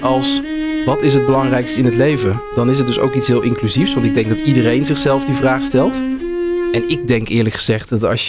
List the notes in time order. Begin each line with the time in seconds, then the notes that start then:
0.00 C#4
0.43 D#4
0.89 G#4
1.36 C#4
1.62 D#4
1.83 F4
2.09 F#4
2.33 G#4
3.74 C#4
4.24 D#4
4.78 C#4
5.70 C4
6.20 F4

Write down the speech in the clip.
als wat is het belangrijkste in het leven, dan is het dus ook iets heel inclusiefs. Want ik denk dat iedereen zichzelf die vraag stelt. En ik denk eerlijk gezegd dat als